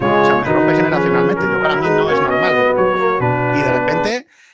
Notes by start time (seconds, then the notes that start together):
0.00 C#3 G#3 F4 C#5
0.44 D#3 D#4 F#4 B4
0.90 F3 C#4 G#4
1.36 F#3 F#4 A#4
1.61 D#4
1.74 E4
1.81 G#3 D#4 B4
2.06 A#3 C#4 C#5
2.27 B3 D#5
2.52 B3
2.76 F#3 C#5
2.98 A#3
3.19 B2 D4 B4
3.67 B3
3.87 G#4